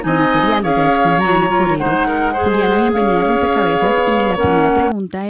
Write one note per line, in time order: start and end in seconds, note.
0.00 0.61 C4
0.00 0.58 D#4
0.00 0.62 D#5
0.00 0.61 G#5
0.61 1.19 C#4
0.61 1.19 G#4
0.61 1.78 C#5
0.61 1.19 F5
1.19 1.78 F#3
1.19 1.47 F#4
1.19 1.76 A#5
1.47 1.76 F4
1.77 2.92 G#3
1.77 2.34 D#4
1.77 2.07 C5
1.77 2.49 F#5
2.07 2.33 A#4
2.33 4.35 G#4
2.33 2.90 C5
2.51 2.61 G#5
2.61 2.90 F#5
2.92 3.79 C#4
2.92 4.92 C#5
2.92 4.36 F5
3.79 4.35 B3
4.35 4.92 A#3
4.35 4.92 C#4
4.35 4.92 F#5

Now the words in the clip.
Inmaterial. Ella es Juliana Forero. Juliana, bienvenida a Rompecabezas. Y la primera pregunta